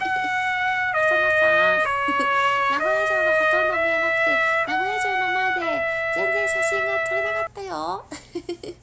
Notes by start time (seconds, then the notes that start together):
0.00 F#5
0.93 D#5
1.85 C#5
2.79 D#5
3.72 E5
4.67 F#5
5.61 E5